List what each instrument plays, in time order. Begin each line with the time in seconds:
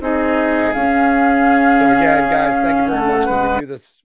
0.00 bassoon C4, clarinet D#4, oboe G#4, flute D#5
0.73 clarinet C#4, bassoon C#4, flute F5
2.87 bassoon A3, oboe A4, flute F#5
3.25 bassoon G#3, oboe B4